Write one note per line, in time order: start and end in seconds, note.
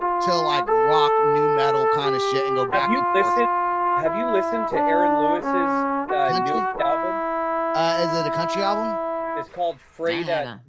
0.00 0.66 F4
0.66 2.01 A4
2.01 2.68 G4
2.71 4.04 F4
4.04 4.72 E4
4.73 5.41 D4
5.42 6.08 C#4
6.08 6.75 F#4
6.78 9.47 E4